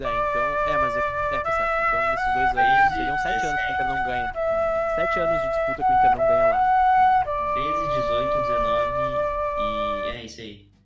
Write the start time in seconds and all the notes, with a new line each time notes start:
0.03 D5
1.44 E5
2.16 F#5
2.56 G5
2.89 F#5
4.33 E5
5.78 F#5
6.17 E5
6.52 F#5
7.25 D5